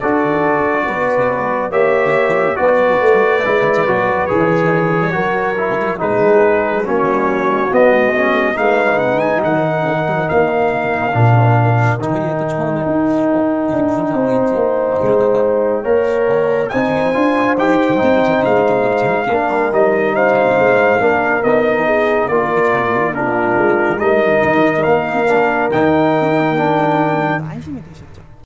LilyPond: <<
  \new Staff \with { instrumentName = "trumpet" } { \time 4/4 \tempo 4 = 70 d''2 e''4 d''4~ | d''4 cis''2 b'4 | cis''4 dis''4 f''8 fis''16 gis''16 fis''4 | f''2 g''2~ |
g''2.~ g''8 gis''8~ | gis''8 g''4 f''4. dis''8 f''8~ | f''4 dis''4 d''4 ais'4 | dis''4 f''4 g''2 | }
  \new Staff \with { instrumentName = "horn" } { \time 4/4 a'4 b'4 cis''4 b'4~ | b'2 ais'4 gis'4 | fis'2 b'4 ais'4~ | ais'1~ |
ais'8 c''2 cis''4 c''8~ | c''2~ c''8 ais'4 c''8~ | c''8 ais'4 gis'8 ais'4 f'4 | ais'1 | }
  \new Staff \with { instrumentName = "trombone" } { \time 4/4 fis'2 g'4 fis'4 | e'8 fis'8 gis'4 fis'8 e'8 dis'4 | cis'4 b8 cis'8 dis'2~ | dis'4 d'4 dis'2~ |
dis'2~ dis'8 ais'4 dis'8 | f'8 g'8 dis'4. d'8 dis'4~ | dis'8 d'8 dis'4 f'4 d'4 | dis'4. d'8 dis'4 d'4 | }
  \new Staff \with { instrumentName = "tuba" } { \time 4/4 d'4 b4 ais4 b8 a8 | gis8 fis8 e4 fis4 gis4 | ais4 b4 gis4 dis4 | ais4 ais,4 dis4 dis'4 |
d'8 c'8 ais8 gis4 ais4 c'8 | d'8 dis'8 c'8 gis4 ais8 g4 | gis8 ais8 b4 ais4. gis8 | g8 dis8 ais4 dis2 | }
>>